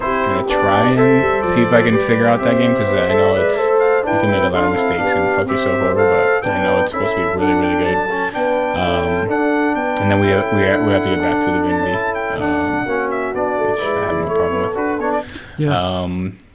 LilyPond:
<<
  \new Staff \with { instrumentName = "trumpet" } { \time 4/4 \tempo 4 = 126 c''4 d''4 e''4 d''4~ | d''4 e''2. | f''8 g''4 f''2 e''8~ | e''8 f''4 g''4 e''4 fis''8 |
g''8 a''4 g''2 fis''8~ | fis''8 g''2 fis''4.~ | fis''8 a''4 g''8 fis''4. e''8 | d''2 cis''4 b'8 cis''16 d''16 | }
  \new Staff \with { instrumentName = "horn" } { \time 4/4 g'2 c''2 | b'4 c''2 d''8 c''8~ | c''8 b'4 a'4 g'4 c''8~ | c''4. b'4 a'4.~ |
a'4. b'4 a'4.~ | a'8 b'4 a'2~ a'8~ | a'2. fis'4~ | fis'4 b'8 gis'8 a'2 | }
  \new Staff \with { instrumentName = "trombone" } { \time 4/4 e'4 d'4 a'2 | g'2~ g'8 a'8 b'8 a'8~ | a'8 d'8 e'8 f'8 e'8 d'4 g'8~ | g'8 a'4 d'4 e'4 d'8~ |
d'4 cis'8 d'4 e'4 d'8~ | d'4. e'2 d'8~ | d'4 e'4 d'4 cis'4 | d'4 e'2 fis'8 d'8 | }
  \new Staff \with { instrumentName = "tuba" } { \time 4/4 c'4 b4 a8 g8 f4 | g4 c'4 b8 a8 gis8 a8~ | a8 e'8 cis'16 c'16 d'8 c'8 b4 c'8~ | c'8 a4 b4 cis'4 d'8~ |
d'8 fis4 b4 cis'4 d'8~ | d'8 b4 cis'4 d'4.~ | d'8. cis'4~ cis'16 d'4 ais4 | b8 a8 gis8 e8 a8 b8 d'8 b8 | }
>>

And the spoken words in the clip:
gonna try and see if I can figure out that game because I know it's you can make a lot of mistakes and fuck yourself over, but I know it's supposed to be really really good. Um, and then we we we have to get back to Divinity, um, which I have no problem with. Yeah. Um,